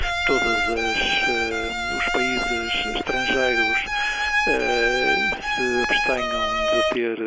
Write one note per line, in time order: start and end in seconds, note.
0.02 0.76 F5
0.76 1.50 G5
1.50 3.04 F5
3.06 3.83 G5
3.86 4.59 G#5
4.59 5.36 G5
5.42 6.17 G#5
6.17 6.94 D#5